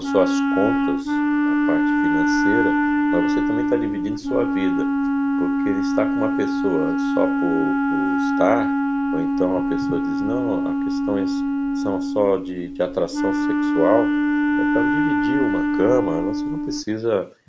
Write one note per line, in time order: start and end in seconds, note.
0.00 1.03 C#4
1.03 4.19 D4
4.21 13.12 C#4
13.12 16.80 D4